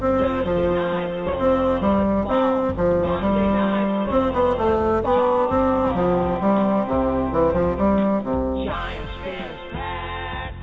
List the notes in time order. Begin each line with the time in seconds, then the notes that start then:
0.00 C4
0.44 F3
1.38 C4
1.80 G3
2.28 C4
2.76 F3
3.20 G3
4.10 C4
4.33 B3
4.57 A3
5.04 B3
5.48 C4
5.94 F3
6.40 G3
6.87 C3
7.31 E3
7.53 F3
7.77 G3
8.23 C3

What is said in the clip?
Thursday